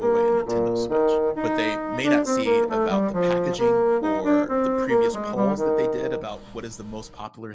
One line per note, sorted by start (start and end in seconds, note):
0.00 0.44 A#3
0.45 0.88 A#2
0.88 1.33 D#3
1.35 2.02 D#4
2.03 2.25 D4
2.25 2.44 C4
2.44 2.67 A#3
2.69 2.89 A3
2.89 3.11 G3
3.12 3.57 F3
3.58 4.01 A#3
4.01 4.23 D#4
4.23 4.46 D4
4.48 4.88 C4
4.88 5.10 A#3
5.13 5.35 G#3
5.35 5.56 G3
5.56 6.23 D#3